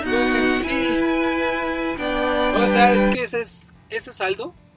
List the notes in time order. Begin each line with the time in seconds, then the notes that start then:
0.00 B3 D#4 F#4 F#5
0.61 E4 B4 G#5
1.98 B3 D4 D5 G5
2.54 G3 B4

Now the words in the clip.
Pues sí. O sea, es que eso es, eso es Aldo.